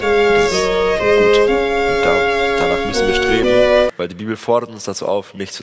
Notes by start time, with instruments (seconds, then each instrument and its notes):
0.00 tuba G#3, horn G#4, viola C#5, violin F5
0.50 tuba F#3, horn A#4, violin D#5
0.98 tuba G#3, horn G#4, viola C5
1.46 tuba C#4, viola C#5, violin F5
2.93 tuba A#3, horn F#4, violin F#5
3.41 tuba B3, viola B4, violin D5